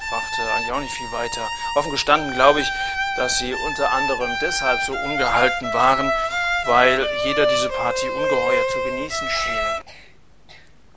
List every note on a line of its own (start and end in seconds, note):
0.00 0.70 A5
0.73 2.12 A#5
2.14 3.51 G5
3.51 4.20 A5
4.20 4.90 G5
4.92 5.62 F5
5.63 6.29 E5
6.29 6.63 F5
6.63 6.98 E5
7.01 7.69 D5
7.69 9.09 C5
9.10 9.80 E5